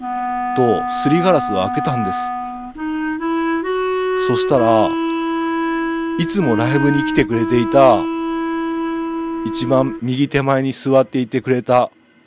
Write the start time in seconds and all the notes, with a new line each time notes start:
0.00 B3
2.75 D#4
3.18 E4
3.62 F#4
4.54 E4
6.37 D#4
7.28 E4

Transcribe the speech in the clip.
とすりガラスを開けたんです。そしたら、いつもライブに来てくれていた、一番右手前に座っていてくれた、